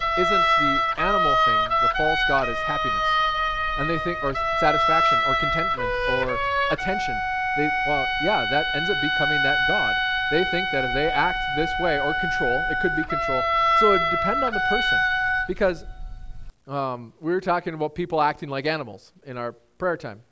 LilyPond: \new Staff \with { instrumentName = "oboe" } { \time 4/4 \tempo 4 = 124 e''2 dis''4. e''8 | fis''4 dis''2.~ | dis''4 e''2. | b'4 cis''4 fis''2~ |
fis''1~ | fis''1~ | fis''2. e''4~ | e''2 fis''2 | }